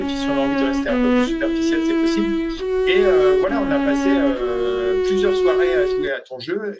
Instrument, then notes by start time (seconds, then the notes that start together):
viola
0.00 C#4
0.88 B3
1.27 E4
2.59 F#4
3.48 C#4
4.36 F#4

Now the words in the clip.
Et puis, si on a envie de rester un peu plus superficiel, c'est possible. Et euh, voilà, on a passé euh, plusieurs soirées à jouer à ton jeu.